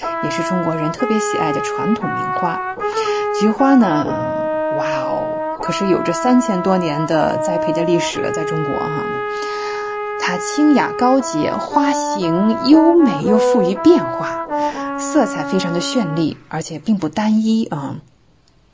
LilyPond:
\new Staff \with { instrumentName = "trombone" } { \time 4/4 \tempo 4 = 118 e'2 gis'2 | fis'4. gis'16 a'16 gis'4 fis'8 e'8 | dis'2. e'4~ | e'2 dis'2 |
gis'1~ | gis'2 e'4 d'4 | e'4 d'8 cis'8 b4 e'4~ | e'8 d'8 cis'2. | }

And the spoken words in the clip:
也是中国人特别喜爱的传统名花。菊花呢，哇哦，可是有着三千多年的栽培的历史了，在中国哈。它清雅高洁，花型优美又富于变化，色彩非常的绚丽，而且并不单一啊。